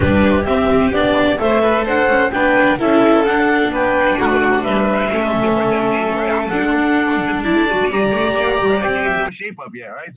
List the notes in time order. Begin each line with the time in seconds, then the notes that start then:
0.00 G3 D4 G4 B4
0.44 C4 E5
0.91 B3 D4 D5
1.38 A3 A4 C5 E5
1.61 B4
1.84 D4 C5 F#5
2.07 C#4
2.31 B3 D4 B4 G5
2.78 C#4 E4 A4 E5
3.25 D4 F#5
3.70 B3 B4 G5
4.18 A3 F#4 F#5
4.62 G3 B4 E5
5.10 A3 C#4 A4
6.48 D4 F#5
7.43 E4 D5 A5
7.70 F#4
7.90 G3 G4 A#5
8.12 A3
8.36 A#3
8.59 G3
8.82 C4 G5
9.04 E5